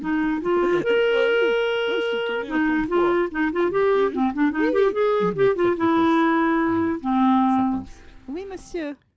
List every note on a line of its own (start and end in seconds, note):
0.00 0.41 D#4
0.41 0.82 F4
0.82 2.47 A#4
2.47 2.88 D#4
2.88 3.29 F4
3.31 3.51 D#4
3.52 3.71 F4
3.71 4.12 G4
4.12 4.32 C4
4.33 4.51 D4
4.51 4.71 D#4
4.72 4.92 G4
4.92 5.33 G#4
5.35 5.55 G4
5.55 5.76 F4
5.76 7.00 E4
7.00 7.83 C4